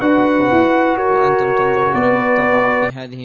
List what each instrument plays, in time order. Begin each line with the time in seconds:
0.00 tuba D4, trombone F#4, horn B4, trumpet F#5
0.51 tuba E4
0.95 tuba F#4, horn A#4, trumpet C#5
1.93 tuba B3, horn B4, trumpet D5